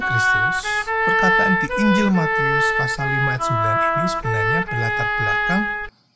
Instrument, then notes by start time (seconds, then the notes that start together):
oboe
0.00 F#4
0.63 G#4
0.86 A4
1.69 B4
2.13 A4
2.98 G#4
3.38 E4
4.23 A4
4.67 G#4